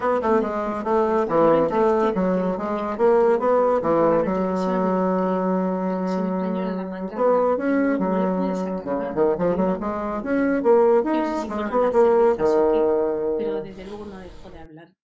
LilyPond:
\new Staff \with { instrumentName = "bassoon" } { \time 4/4 \tempo 4 = 141 b8 a8 gis4 a4 e4 | a4 fis4 gis4 ais4 | b4 e4 fis2~ | fis1~ |
fis8. b4 cis'4 fis4~ fis16~ | fis8. cis8. dis8 f8 fis8 gis4 | cis'4 ais4 dis'4 gis8 b8 | ais4 dis2. | }